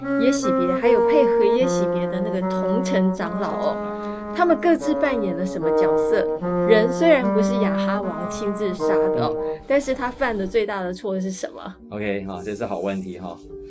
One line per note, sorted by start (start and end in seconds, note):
0.00 0.40 C#4
0.41 0.81 C4
0.81 1.59 A#3
1.59 2.39 F3
2.40 3.19 F#3
3.19 4.79 G#3
4.79 5.59 C#3
5.60 6.40 D#3
6.40 7.20 F3
7.20 8.00 G3
8.01 8.78 G#3
8.78 9.58 D#3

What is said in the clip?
耶洗别还有配合耶洗别的那个同城长老哦，他们各自扮演了什么角色？人虽然不是亚哈王亲自杀的哦，嗯、但是他犯的最大的错是什么？OK 哈，这是好问题哈。